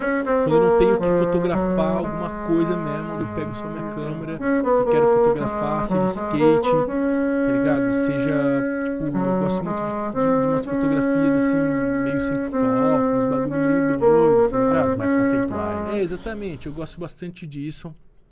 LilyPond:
\new Staff \with { instrumentName = "bassoon" } { \time 4/4 \tempo 4 = 120 cis'8 c'8 ais4 f4 fis4 | gis1~ | gis8. cis'8 b8 ais4 gis4 fis16~ | fis16 gis8 ais8 b8 cis'2~ cis'16~ |
cis'2~ cis'16 fis4 gis8.~ | gis16 c'4 cis'2~ cis'8.~ | cis'4 c'2 cis'4 | ais4 c'4 cis'4 gis4 | }